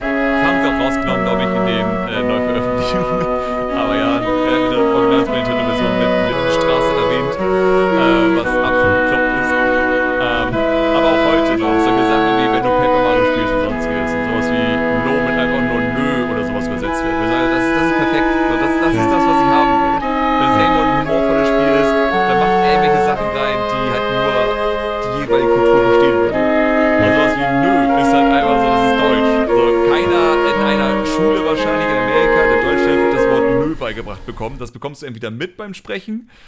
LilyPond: <<
  \new Staff \with { instrumentName = "flute" } { \time 4/4 \tempo 4 = 57 e''2 dis''2~ | dis''4 e''8 dis''8 cis''2 | b'2 e''4 fis''4~ | fis''8 e''2.~ e''8 |
gis''2 a''4 gis''4 | e''4 fis''4 dis''2 | cis''4 dis''4 f''4. dis''8 | cis''2 c''4 ais'8 c''16 cis''16 | }
  \new Staff \with { instrumentName = "oboe" } { \time 4/4 gis'4 fis'2.~ | fis'4 b'2 ais'4 | fis'2 b'4 cis''4 | b'4 gis'2. |
b'2 cis''4 dis''4 | cis''2 c''2 | ais'4 gis'4. ais'8 c''4 | ais'2 gis'2 | }
  \new Staff \with { instrumentName = "viola" } { \time 4/4 cis'4 ais4 b4. cis'8 | dis'8 cis'8 b4 gis'4 fis'8 e'8 | dis'2 e'2 | dis'4 b2. |
e'2. dis'4 | gis'4 a'4 gis'2 | f'4 dis'4 cis'4 c'4 | f'4 dis'2 f'8 cis'8 | }
  \new Staff \with { instrumentName = "bassoon" } { \time 4/4 cis4 fis4 b,2 | b8 ais8 gis8 fis8 e4 fis4 | b,2 gis4 a4 | b4 e2. |
e'4 dis'4 cis'4 c'4 | cis'4 fis4 gis2 | ais4 c'4 cis'4 a4 | ais8 gis8 g8 dis8 gis8 ais8 cis'8 ais8 | }
>>